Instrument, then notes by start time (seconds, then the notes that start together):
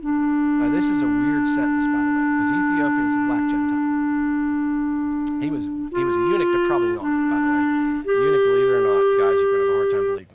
clarinet
0.00 D4
5.91 F4
6.98 D4
8.05 G4